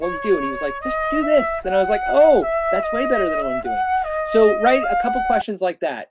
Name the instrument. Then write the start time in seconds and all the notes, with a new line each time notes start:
flute
0.01 C#5
0.81 D#5
1.21 E5
1.63 F#5
2.42 E5
2.82 D#5
3.42 E5
3.64 F#5
4.03 D#5
4.83 F5
5.02 F#5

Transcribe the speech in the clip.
What would you do? And he was like, just do this. And I was like, oh, that's way better than what I'm doing. So write a couple questions like that.